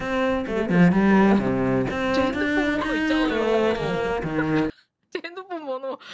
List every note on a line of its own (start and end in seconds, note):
0.00 0.45 C4
0.46 0.69 A3
0.69 0.92 F3
0.92 1.38 G3
1.38 1.85 C3
1.90 2.33 C4
2.33 2.80 D4
2.82 3.29 D#4
3.29 3.75 A3
3.75 4.22 A#3
4.23 4.70 D#3